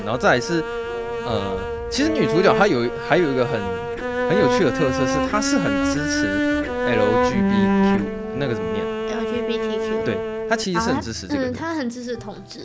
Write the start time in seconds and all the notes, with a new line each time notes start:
0.00 A#3
1.98 A3
2.64 A#3
4.00 B3
4.62 C4
5.31 C#4
5.97 D4
6.67 B3
7.32 G3
7.99 A3